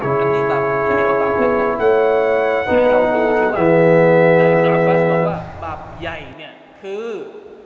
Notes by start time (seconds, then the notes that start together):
0.00 C#3 E4 G#4 C#5
0.89 C#4
1.37 B3
1.78 A3 C#5 F#5
2.65 B3 D#4 B4
3.10 A4
3.52 E3 B3 G#4 E5